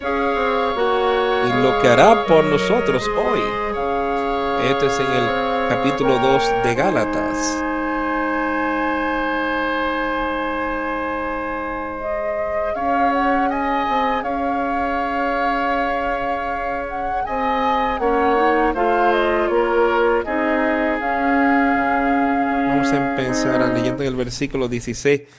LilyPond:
<<
  \new Staff \with { instrumentName = "flute" } { \time 4/4 \tempo 4 = 80 f''4 fis''4 f''4 dis''4~ | dis''4 f''2. | g''4 gis''2.~ | gis''1 |
dis''4 f''8 fis''8 gis''4 f''4~ | f''2~ f''8 fis''8 gis''4 | fis''4 f''8 dis''8 cis''4 dis''4 | f''2. dis''4 | }
  \new Staff \with { instrumentName = "oboe" } { \time 4/4 cis''1 | c''4 cis''2.~ | cis''4 c''2.~ | c''1~ |
c''4 cis''4 dis''4 cis''4~ | cis''2. dis''4 | cis''4 c''4 ais'4 gis'4~ | gis'1 | }
  \new Staff \with { instrumentName = "clarinet" } { \time 4/4 gis'4 fis'4 gis'4 ais'4 | gis'1 | ais'4 dis'2.~ | dis'1 |
gis'1~ | gis'1 | cis'8 dis'8 f'2 dis'4 | cis'2. dis'4 | }
  \new Staff \with { instrumentName = "bassoon" } { \time 4/4 cis'8 c'8 ais4 gis4 fis4 | gis4 cis2 c'4 | ais4 gis2.~ | gis1~ |
gis4 cis'4. c'8 cis'4~ | cis'2. c'4 | ais4 a4 ais4 c'4 | cis'4 cis4 cis'4 c'4 | }
>>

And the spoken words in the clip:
y lo que hará por nosotros hoy. Este es en el capítulo 2 de Gálatas. Vamos a empezar a leyendo en el versículo 16